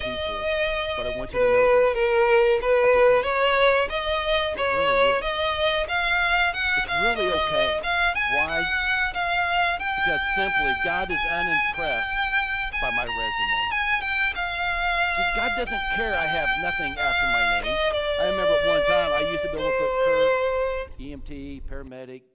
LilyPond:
\new Staff \with { instrumentName = "violin" } { \time 4/4 \tempo 4 = 92 dis''2 b'4 ais'4 | b'4 cis''4 dis''4 cis''4 | dis''4 f''4 fis''8 f''8 dis''4 | f''8 gis''8 fis''4 f''4 g''4~ |
g''4 gis''4 g''4. gis''8 | ais''4 gis''8 g''8 f''2 | g''2 f''4 dis''8 d''8~ | d''2 c''2 | }